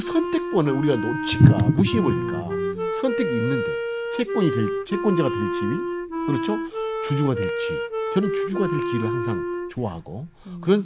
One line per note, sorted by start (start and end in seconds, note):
0.00 0.61 F4
0.61 1.82 D#4
1.82 2.43 F4
2.46 2.75 G4
2.75 3.04 A4
3.04 4.25 A#4
4.25 4.85 G4
4.88 6.08 F4
6.08 6.68 E4
6.70 7.31 A4
7.31 7.90 A#4
7.90 8.19 A4
8.19 8.50 G4
8.51 9.72 F4